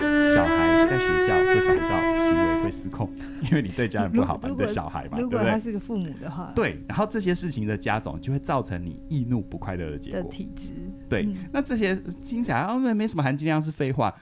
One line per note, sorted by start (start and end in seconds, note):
0.00 0.44 D4
0.44 0.86 E4
0.86 1.76 F#4
1.77 2.66 E4
2.66 12.51 C#4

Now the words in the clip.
小孩在学校会烦躁，行为会失控， 因为你对家人不好，你的小孩嘛，如果他是个父母的话，对，然后这些事情的加总就会造成你易怒不快乐的结果。体质，对，嗯、那这些听起来哦，没没什么含金量是废话。